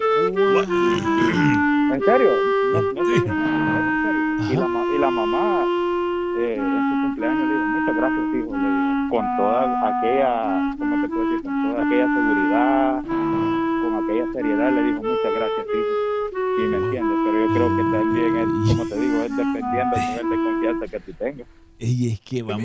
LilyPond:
\new Staff \with { instrumentName = "clarinet" } { \time 4/4 \tempo 4 = 92 a'8 g'8 f'8 e'8 d'4 g'4~ | g'8 f'8 dis'2 f'4~ | f'2 cis'4 dis'4~ | dis'4 cis'4 b2 |
cis'8 d'8 e'8 cis'8 d'2 | e'2 d'4 a'4 | gis'4 fis'4 e'2~ | e'4 d'8 cis'8 b4 e'4 | }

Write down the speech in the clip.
What? En serio, no, no estoy Sí. bromeando, es en serio. Y la, ma- y la mamá eh, en su cumpleaños le dijo, muchas gracias, hijo, le dijo, con toda aquella, ¿cómo te puedo decir? Con toda aquella seguridad, con aquella seriedad, le dijo, muchas gracias, hijo. Y me entiendes, pero yo creo que también es, como te digo, es dependiendo del nivel de confianza que tú tengas. Y es que vamos.